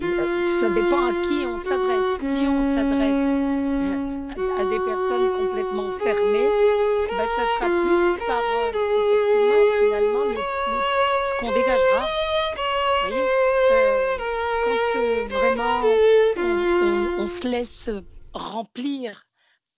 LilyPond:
\new Staff \with { instrumentName = "violin" } { \time 4/4 \tempo 4 = 110 f'2. fis'4 | cis'1 | fis'2. gis'4~ | gis'4 ais'4 f'4 ais'4 |
gis'2. cis''4~ | cis''4 c''4 dis''4 cis''4 | c''2 ais'2 | c''8 ais'8 a'4 f'2 | }